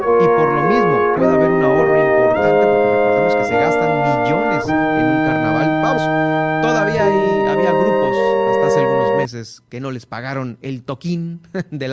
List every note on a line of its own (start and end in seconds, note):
0.00 1.16 A#3
0.00 1.19 F4
0.00 0.61 A#4
0.00 1.15 C#5
0.61 1.17 G#4
1.16 1.74 C4
1.16 3.48 D#4
1.16 2.32 G4
1.16 2.34 D#5
1.76 2.34 A#3
2.34 3.48 G#3
2.34 3.50 C5
2.34 4.64 F5
3.48 4.63 A#3
3.48 4.64 D4
3.48 7.54 A#4
4.65 6.95 D#3
4.65 8.11 D#4
4.65 6.96 G5
6.96 9.25 G3
6.96 9.25 A#5
7.54 8.10 C5
8.10 9.25 A#3
8.10 9.25 C#5